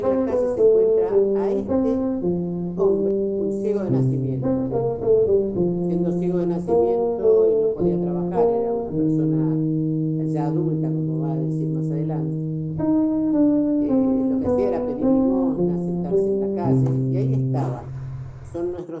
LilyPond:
\new Staff \with { instrumentName = "tuba" } { \time 4/4 \tempo 4 = 108 c'8 b8 a4 g4 c'4 | f4 g2 c4 | c'8 ais8 a8 g8 f2 | ais4 a4 f4 ais4 |
dis1~ | dis2. dis'4 | d'4 c'4 b4 c'4 | f4 g4 c2 | }